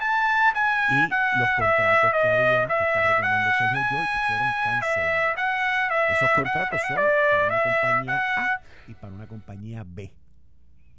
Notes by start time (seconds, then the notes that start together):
0.00 A5
0.54 G#5
1.10 F#5
1.60 E5
2.12 D#5
2.68 E5
3.22 F#5
3.74 G#5
4.81 E5
5.36 F#5
5.89 E5
6.44 F#5
6.71 E5
6.83 F#5
6.96 D5
7.49 E5
8.07 F#5